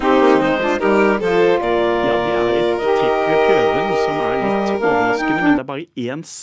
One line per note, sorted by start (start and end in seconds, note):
0.00 0.19 C4
0.00 0.59 C4
0.00 0.60 D#4
0.00 0.40 G4
0.19 0.39 A#3
0.39 0.79 G#3
0.39 0.79 C5
0.60 0.78 D4
0.60 0.80 F4
0.78 1.21 G3
0.78 1.18 D#4
0.78 1.20 G4
0.78 1.19 A#4
1.20 1.60 F3
1.20 2.80 F4
1.20 1.60 A4
1.20 1.60 C5
1.60 2.80 A#2
1.60 5.58 A#4
1.60 2.77 D5
2.77 4.40 D#3
2.77 4.79 G4
2.77 4.77 D#5
4.40 4.79 G3
4.79 5.19 A#3
4.79 5.17 D4
4.79 5.17 F5
5.17 5.37 D#4
5.17 5.40 D#4
5.17 5.57 G5
5.40 5.58 D4